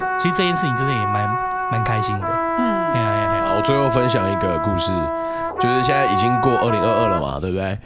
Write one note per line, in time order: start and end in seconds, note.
0.00 2.21 F#4
2.21 5.54 E4
5.57 6.66 F#4
6.66 7.22 E4